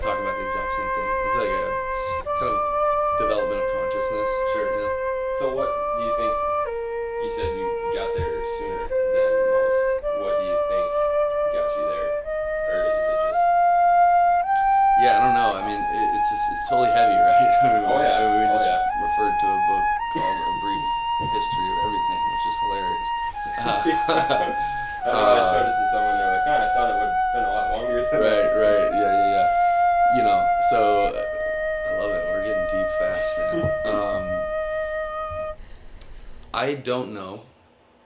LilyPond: \new Staff \with { instrumentName = "flute" } { \time 4/4 \tempo 4 = 54 c''2 d''4 c''4~ | c''4 d''4 ais'2 | c''4 d''2 dis''4 | f''4 g''4 gis''4 f''4 |
fis''4 gis''4 ais''2~ | ais''4 gis''4. fis''4.~ | fis''4 dis''4 f''2 | dis''1 | }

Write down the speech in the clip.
talking about the exact same thing. It's like a kind of development of consciousness. Sure. You know. So what do you think? You said you got there sooner than most. What do you think got you there, or is it just? Yeah, I don't know. I mean, it, it's just, it's totally heavy, right? Oh, yeah. we Oh, just yeah. referred to a book called A Brief History of Everything, which is hilarious. Uh, I, know, I Uh, showed it to someone. They're like, "Huh, I thought it would have been a lot longer." Than right, that." right, yeah, yeah, yeah. You know, so uh, I love it. We're getting deep fast, man. Um, I don't know